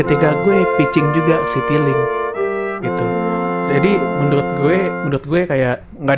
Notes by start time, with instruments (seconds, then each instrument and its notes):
0.00 tuba F3, trombone C4, horn A4, trumpet F5
0.47 tuba A3, trombone F4, horn C5
0.96 tuba A#3, horn A#4, trumpet D5
1.89 tuba A3
2.33 tuba G3, trombone G4, trumpet E5
2.79 tuba F3, trombone C4, horn A4, trumpet F5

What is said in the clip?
ketiga gue pitching juga Citylink gitu. Wow. Jadi menurut gue menurut gue kayak nggak